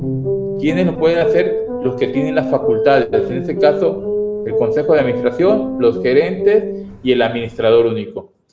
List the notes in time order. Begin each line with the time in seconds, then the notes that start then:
0.00 C3
0.23 G3
0.67 C4
0.95 B3
1.20 A3
1.67 B3
2.13 C4
2.60 A3
3.11 G3
3.30 F3
3.55 G3
4.01 G#3
4.49 A3
4.97 B3
5.45 C4
5.92 F#3
6.37 G3